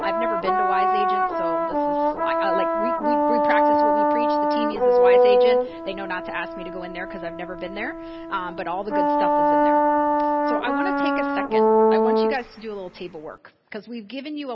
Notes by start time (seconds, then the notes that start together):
0.00 E4
0.45 F#4
1.30 E4
1.71 D4
2.17 E4
3.00 D4
4.78 B3
5.65 E4
8.89 D4
10.65 C#4
11.48 A3